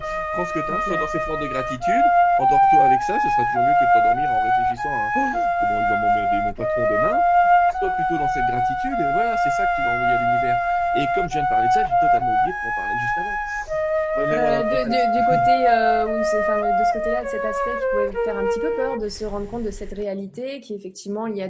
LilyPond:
\new Staff \with { instrumentName = "flute" } { \time 4/4 \tempo 4 = 101 dis''2. f''4 | g''4 gis''4 f''4 fis''4 | gis''4 f''2 dis''4 | f''4 fis''2 f''4~ |
f''2. fis''4 | f''8 fis''8 gis''2 dis''4~ | dis''4 f''2 dis''4 | f''8 dis''8 cis''4 c''8 ais'4. | }